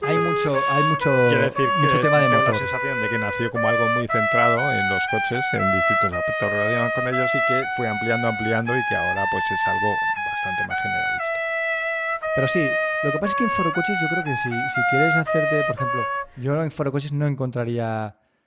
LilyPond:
\new Staff \with { instrumentName = "trumpet" } { \time 4/4 \tempo 4 = 118 gis'4 cis''4 b'4 cis''4 | d''4 b'2 d''4 | e''4 fis''4 g''8 fis''8 e''4 | dis''2 e''4 fis''4~ |
fis''4 gis''4 a''2 | gis''4 fis''4 e''2 | dis''2 cis''4 fis''4 | gis''8 fis''8 f''4 dis''4 cis''4 | }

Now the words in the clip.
hay mucho, hay mucho, Quiere decir mucho que tema de tengo la sensación de que nació como algo muy centrado en los coches, en distintos aspectos relacionados con ellos y que fue ampliando, ampliando y que ahora pues es algo bastante más generalista. Pero sí, lo que pasa es que en Forocoches yo creo que si, si quieres hacerte, por ejemplo, yo en Forocoches no encontraría...